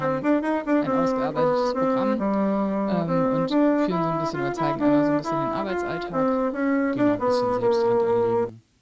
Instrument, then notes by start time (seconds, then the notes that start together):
bassoon
0.00 C4
0.22 D4
0.42 D#4
0.66 D4
0.85 C4
1.34 B3
1.74 C4
2.18 G3
3.07 C4
3.49 D4
3.90 E4
4.33 F4
4.56 E4
4.78 D4
5.23 E4
5.66 F4
6.12 C4
6.52 C#4
6.96 D4
7.19 B3
7.60 A#3